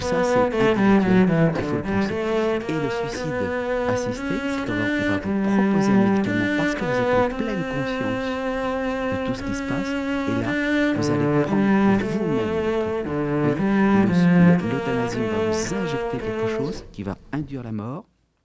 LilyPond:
\new Staff \with { instrumentName = "cello" } { \time 4/4 \tempo 4 = 115 b4 a8 g8 fis8 e8 d8 g8 | a4 ais4 b2 | cis'4 d'4 g2 | d'4 b4 c'2~ |
c'2 cis'2 | d'4 d4 g4 a4~ | a4 d4 g4 f4 | ais4 a4 ais4 a4 | }